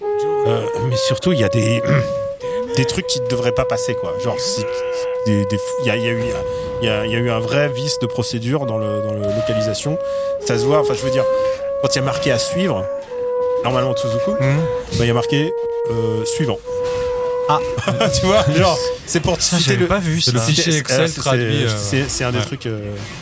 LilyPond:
\new Staff \with { instrumentName = "horn" } { \time 4/4 \tempo 4 = 101 gis'4 ais'8 c''8 cis''2 | b'8 ais'8 b'2.~ | b'1~ | b'2~ b'8 cis''4 dis''8~ |
dis''8 cis''4 gis'4 c''4 cis''8~ | cis''2 b'4 cis''4~ | cis''8 b'8 ais'2. | b'2 cis''4. b'8 | }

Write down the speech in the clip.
euh, mais surtout, il y a des, des trucs qui ne devraient pas passer, quoi. Genre, si, des, des- il y a, il y a eu, il y a, il y a eu un vrai vice de procédure dans le, dans le localisation. Ça se voit. Enfin, je veux dire, quand il y a marqué à suivre, normalement Tsuzuku, Hmm. bah, il y a marqué euh, suivant. Ah. tu vois, genre, c'est pour Ça, citer le. pas vu le fichier Excel c'est- traduit, euh, C'est un des trucs euh,